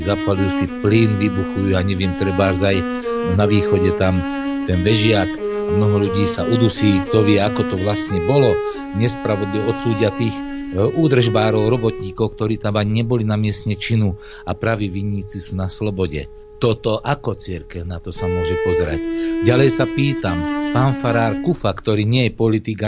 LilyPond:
\new Staff \with { instrumentName = "viola" } { \time 4/4 \tempo 4 = 89 dis'8 cis'8 b2 cis'4 | b8 ais8 gis4 cis'4 dis'4 | gis4 ais8 b8 cis'8 ais8 b8 dis'8 | gis'4 cis'2. |
fis'2 gis'2~ | gis'1~ | gis'2. a'4 | e'2 d'4 cis'4 | }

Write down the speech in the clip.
zapalujú si plyn, vybuchujú, a neviem, treba aj na východe tam ten vežiak a mnoho ľudí sa udusí, kto vie, ako to vlastne bolo. Nespravodlivo odsúdia tých, E, údržbárov, robotníkov, ktorí tam ani neboli na miestne činu a praví vinníci sú na slobode. Toto ako církev na to sa môže pozerať. Ďalej sa pýtam, pán farár Kufa, ktorý nie je politik